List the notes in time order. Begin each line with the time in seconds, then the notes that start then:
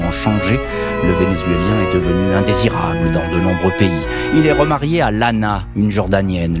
0.00 C#4 G#4 C#5 E5
0.69 G#3 B4
1.33 A#3 F#4 C#5
2.02 B3 B4 D#5
2.69 E3 E4 G#5
3.41 E4
4.02 D#4 F#4 F#5